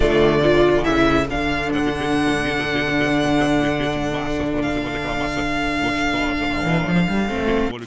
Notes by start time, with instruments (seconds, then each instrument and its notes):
0.00 cello D3, viola A3, violin F4 D5
0.41 viola F4, violin A4
0.83 cello C#3, viola E4, violin E5
1.29 cello D3, viola D4, violin F5
1.72 violin F#5
4.61 violin F5
6.63 cello E3
6.86 cello F3
7.08 cello G3
7.28 cello A3, viola C4